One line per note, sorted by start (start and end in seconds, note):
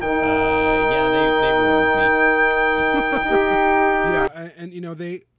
0.00 3.22 D#3
0.00 3.25 D#4
0.00 4.27 A#4
0.00 4.27 G5
3.23 4.27 D#4
3.23 4.27 G4